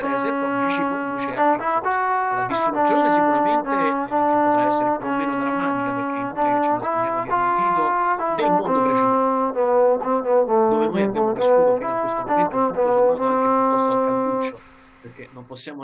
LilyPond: \new Staff \with { instrumentName = "trombone" } { \time 4/4 \tempo 4 = 132 cis'2. d'8 e'8 | fis'4. e'8 d'2 | cis'4 d'2 cis'4~ | cis'2 d'4 e'4 |
f'2 e'8 d'8 c'4~ | c'4 b4 c'8 b8 a4 | g8 a8 b4 e'4 d'8 c'8 | b4 c'2. | }